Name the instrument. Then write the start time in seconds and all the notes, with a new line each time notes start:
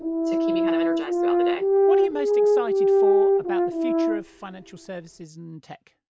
horn
0.00 E4
1.05 F4
1.57 G4
2.10 G#4
2.63 G4
3.44 F4
3.70 E4